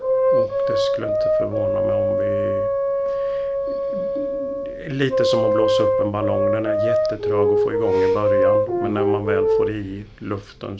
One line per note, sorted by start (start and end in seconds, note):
0.00 0.48 C5
0.48 1.00 C#5
1.00 1.50 D#5
1.50 5.09 C#5
5.09 6.11 C5
6.18 6.63 C#5
6.63 7.15 D#5
7.19 7.70 G#4
7.70 8.20 A#4
8.20 8.68 C5
8.68 8.93 F4
8.95 9.21 G4
9.24 9.75 A4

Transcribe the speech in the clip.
Och det skulle inte förvåna mig om vi Lite som att blåsa upp en ballong. Den är jättetrög att få igång i början. Men när man väl får i luften